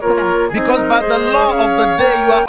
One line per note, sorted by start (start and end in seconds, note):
0.00 0.52 A#3
0.00 0.50 F4
0.00 0.48 A#4
0.00 0.49 C#5
0.48 0.99 D#4
0.48 0.73 G#4
0.48 1.51 D#5
0.55 1.00 C4
0.75 0.99 A#4
0.99 1.47 G#3
0.99 1.97 G#4
0.99 1.47 C5
1.47 1.97 C#4
1.47 2.45 C#5
1.47 1.97 F5
1.97 2.46 A#3
1.97 2.46 A#4
1.97 2.46 G5